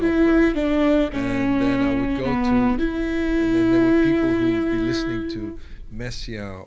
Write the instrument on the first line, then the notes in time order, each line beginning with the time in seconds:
viola
0.00 E4
0.55 D4
1.12 C#4
2.23 B3
2.78 E4